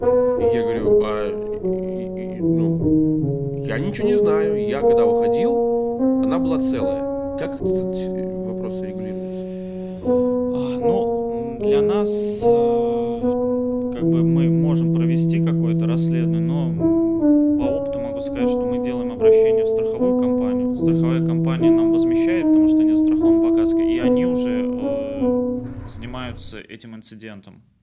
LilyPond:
\new Staff \with { instrumentName = "tuba" } { \time 4/4 \tempo 4 = 75 b8 ais8 gis4 fis4 e8 dis8 | cis4 gis4 ais4. c'8~ | c'8 cis'4 fis2~ fis8~ | fis8 b4 ais4 gis4 ais8~ |
ais8 b4 e2~ e8~ | e4 e'8 d'8 cis'4 b4 | a4 b4 e4 e'4 | dis'4 e'4 b4 cis'8 b8 | }